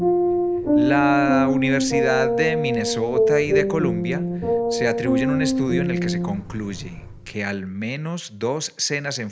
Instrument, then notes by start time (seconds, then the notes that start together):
tuba
0.00 F4
0.66 D4
1.26 C4
1.90 A#3
3.13 A3
3.49 G3
3.78 F3
4.42 A#3
5.04 C4
5.68 F3